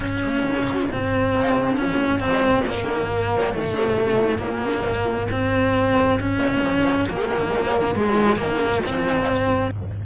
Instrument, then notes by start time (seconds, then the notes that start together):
cello
0.00 C#4
0.92 C4
1.77 C#4
2.19 C4
2.66 A#3
3.54 A3
4.38 A#3
5.31 C4
6.20 C#4
7.08 A#3
7.95 G#3
8.37 A#3
8.85 C4